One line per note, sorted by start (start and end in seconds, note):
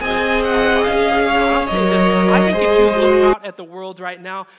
0.00 0.84 C4
0.00 1.67 G#4
0.00 1.26 D#5
0.00 0.42 G#5
0.44 0.83 F#5
0.83 1.70 C#4
0.83 1.66 F5
1.26 2.51 C#5
1.66 2.52 F#3
1.66 2.52 A#4
1.66 3.33 D#5
2.51 3.33 G#3
2.51 2.93 G#4
2.51 3.33 C5
2.96 3.33 F#4